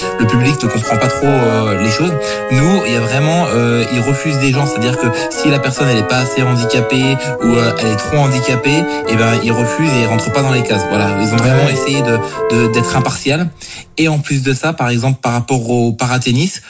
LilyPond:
<<
  \new Staff \with { instrumentName = "trumpet" } { \time 4/4 \tempo 4 = 146 cis''4. dis''8 e''4 fis''4 | e''4 dis''2.~ | dis''4 e''2 fis''4 | gis''4 fis''8 e''8 dis''4 e''4 |
fis''2 e''4 d''4 | e''4 fis''4 e''4 d''4 | e''4. f''8 g''4 f''4 | e''4 d''4 c''2 | }
  \new Staff \with { instrumentName = "horn" } { \time 4/4 ais'4. c''8 cis''4 dis''4 | cis''4 c''2.~ | c''4 cis''2 b'4~ | b'4 cis''4 b'8 a'8 gis'4 |
cis''4 b'2. | a'1 | b'4 a'2. | g'4 f'8 g'8 a'2 | }
  \new Staff \with { instrumentName = "trombone" } { \time 4/4 fis'2 gis'4 a'4 | gis'1~ | gis'2. fis'4 | e'8 dis'8 cis'4 fis'4 e'4~ |
e'4 dis'4 g'4 fis'4 | e'4 d'4 cis'4 d'4~ | d'4 cis'4 d'4. c'8 | ais8 c'8 d'4 e'4 f'4 | }
  \new Staff \with { instrumentName = "tuba" } { \time 4/4 fis4 fis'4 cis'4 c'4 | cis'4 gis2.~ | gis4 cis'2 dis'4 | e'4 ais4 b8 c'8 cis'8 b8 |
a4 b4 e4 b4 | cis'4 d'4 a8 g8 fis4 | g8 e8 a8 g8 f8 e8 d4 | g8 a8 ais4 a4 f4 | }
>>